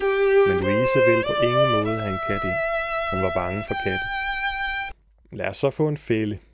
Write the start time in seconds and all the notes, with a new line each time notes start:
0.00 G4
0.62 C5
1.23 D5
1.85 E5
3.67 G5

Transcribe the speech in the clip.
Men Louise ville på ingen måde have en kat ind. Hun var bange for katte. Lad os så få en fælde,